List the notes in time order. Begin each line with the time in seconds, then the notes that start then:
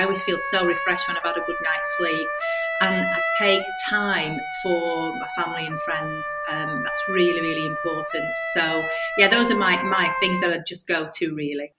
0.00 C#5
1.21 D5
2.39 E5
3.59 F#5
5.70 D5
8.09 E5
9.30 C5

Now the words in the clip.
I always feel so refreshed when I've had a good night's sleep. And I take time for my family and friends. Um, that's really, really important. So, yeah, those are my, my things that I just go to, really.